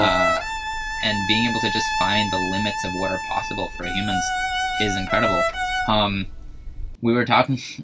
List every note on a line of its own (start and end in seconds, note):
0.00 0.40 E5
0.40 3.80 A5
3.82 5.09 F#5
5.09 5.52 E5
5.53 5.95 F#5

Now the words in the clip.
Uh, and being able to just find the limits of what are possible for humans is incredible. Um, we were talking,